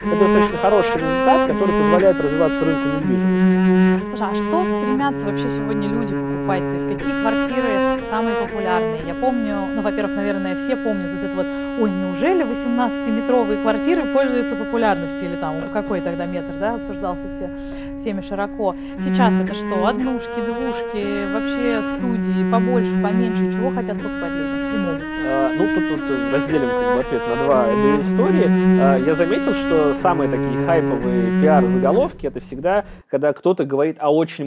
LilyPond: \new Staff \with { instrumentName = "cello" } { \time 4/4 \tempo 4 = 60 gis8 ais8 c'8 gis8 cis'4 fis4 | gis4 cis2 cis'8 c'8 | ais8 a8 cis'2.~ | cis'1~ |
cis'2. fis8 gis8 | ais4 cis'4 fis2 | cis'4 dis'4 cis'8 b8 ais8 gis8 | fis4 cis'4 cis4 fis4 | }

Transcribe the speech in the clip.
Это достаточно хороший результат, который позволяет развиваться рынку недвижимости. Слушай, а что стремятся вообще сегодня люди покупать? То есть какие квартиры самые популярные? Я помню, ну, во-первых, наверное, все помнят вот это вот, ой, неужели 18-метровые квартиры пользуются популярностью? Или там какой тогда метр, да, обсуждался все, всеми широко. Сейчас это что? Однушки, двушки, вообще студии, побольше, поменьше? Чего хотят покупать люди и могут? А, ну, тут, тут разделим как бы ответ на два, две истории. А, я заметил, что самые такие хайповые пиар-заголовки это всегда, когда кто-то говорит о очень